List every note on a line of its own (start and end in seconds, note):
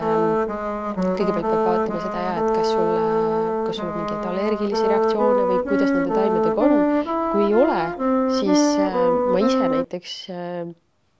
0.00 0.47 A3
0.47 0.94 G#3
0.95 1.18 F#3
1.18 1.41 G#3
1.41 1.87 A3
1.87 2.34 G#3
2.34 3.75 A3
3.76 4.70 G#3
4.70 5.16 A3
5.16 5.63 B3
5.64 6.07 C#4
6.07 6.54 A3
6.59 7.05 D4
7.05 7.50 E4
7.50 7.97 F4
7.97 8.44 C4
8.44 8.91 D4
8.91 9.37 B3
9.39 9.84 C4